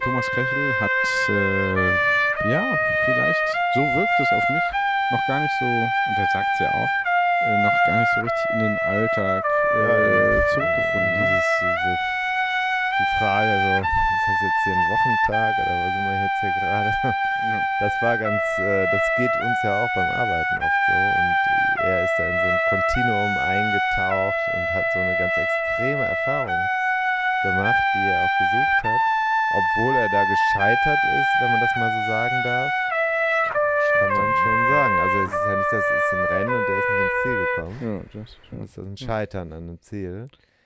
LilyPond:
\new Staff \with { instrumentName = "trumpet" } { \time 4/4 \tempo 4 = 51 c''4. d''8 dis''4 f''4 | g''2 f''4 e''4 | d''4 e''4 fis''4 g''8. a''16~ | a''4 g''2~ g''8 e''8~ |
e''8 fis''4 g''4 e''4 fis''8~ | fis''8 e''2 fis''4 g''8~ | g''8 a''4. g''4 fis''4 | e''8 d''8 c''4 d''4 b'4 | }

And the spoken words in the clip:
Thomas Krechel hat, äh, ja, vielleicht, so wirkt es auf mich, noch gar nicht so, und er sagt es ja auch, äh, noch gar nicht so richtig in den Alltag äh, zurückgefunden. ne? Dieses, diese, die Frage, so, ist das jetzt hier ein Wochentag oder wo sind wir jetzt hier gerade? Ja. Das war ganz, äh, das geht uns ja auch beim Arbeiten oft so. Und er ist da in so ein Kontinuum eingetaucht und hat so eine ganz extreme Erfahrung gemacht, die er auch gesucht hat. Obwohl er da gescheitert ist, wenn man das mal so sagen darf, kann man Scheitern, schon ne? sagen. Also es ist ja nicht, das ist ein Rennen und der ist nicht ins Ziel gekommen. Ja, das schon. Das ist ein Scheitern an einem Ziel.